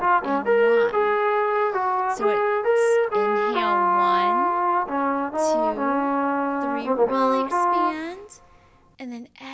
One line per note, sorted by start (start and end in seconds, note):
0.00 0.22 F4
0.23 0.45 C#4
0.45 0.89 A#4
0.92 1.73 G#4
1.73 2.17 F#4
2.20 2.64 G#4
2.64 3.08 A#4
3.11 3.54 G#4
3.54 4.86 F4
4.87 5.32 C#4
5.32 5.75 D#4
5.75 6.85 C#4
6.85 6.96 C4
6.96 7.07 A#3
7.07 7.50 C4
7.50 7.94 F4